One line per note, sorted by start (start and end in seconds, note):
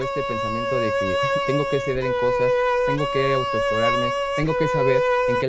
0.00 1.97 C#5
2.01 2.97 B4
2.97 4.45 C#5
4.48 5.43 B4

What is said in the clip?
este pensamiento de que tengo que ceder en cosas, tengo que autoexplorarme, tengo que saber en qué